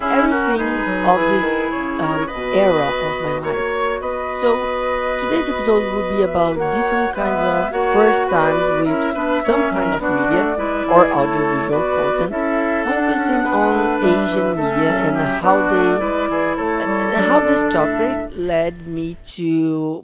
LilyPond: <<
  \new Staff \with { instrumentName = "flute" } { \time 4/4 \tempo 4 = 105 gis'8 ais'8 b'2 cis''4 | dis''2 cis''4 dis''4~ | dis''2. e''8 fis''8~ | fis''8 e''4 fis''4 d''4 e''8~ |
e''4. d''2 cis''8~ | cis''8 d''4 e''4 fis''4.~ | fis''8 e''2~ e''8 d''4~ | d''4 cis''4 d''4 e''4 | }
  \new Staff \with { instrumentName = "oboe" } { \time 4/4 e'8 fis'8 gis'2~ gis'8 ais'8 | b'2 cis''4 b'4~ | b'2.~ b'8 cis''8~ | cis''8 b'4 cis''4 b'4 ais'8 |
b'8 cis''8 ais'8 fis'4 b'8 gis'8 a'8~ | a'8 b'4 a'2 b'8~ | b'4. a'4 g'8 fis'4 | b'8 gis'8 a'2. | }
  \new Staff \with { instrumentName = "clarinet" } { \time 4/4 cis'4 dis'4 e'2 | fis'1~ | fis'1~ | fis'8 b4 fis'2 e'8 |
d'8 cis'4 d'4 e'4.~ | e'8 fis'4 e'4 d'4.~ | d'4. cis'4. d'4 | e'2 d'2 | }
  \new Staff \with { instrumentName = "bassoon" } { \time 4/4 cis'4 gis8 fis8 e8 dis8 cis4 | b,4 b4 ais4 b4~ | b2.~ b8 ais8~ | ais8 gis4 ais4 b4 cis'8 |
b8 ais8 fis8 b8 a8 gis8 e8 a8~ | a8 b4 cis'4 d'8 cis'8 b8 | a8 g8 e8 a8 fis4 b8 a8 | gis8 e8 a8 g8 fis8 d8 a,4 | }
>>